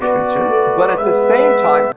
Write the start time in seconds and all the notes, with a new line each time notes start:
0.00 B3 F#4 B4 D5
0.48 A3
0.97 G#3 B3 E5